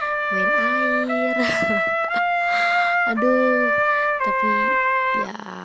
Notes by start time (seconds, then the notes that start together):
0.00 D5
1.08 E5
2.09 F5
3.16 D5
4.19 C5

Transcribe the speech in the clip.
Main air. Aduh Tapi ya